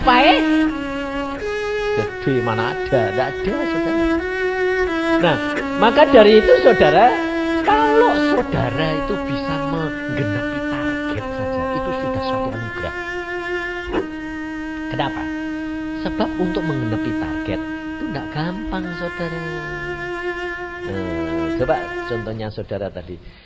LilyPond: \new Staff \with { instrumentName = "cello" } { \time 4/4 \tempo 4 = 86 dis'4 cis'4 gis'4 fis'4~ | fis'4 e'4 fis'4 e'8 d'8 | cis'4 fis'4 e'4 d'4 | cis'2 d'2 |
c'2 f'2 | dis'1~ | dis'2. f'4~ | f'2 e'4 f'4 | }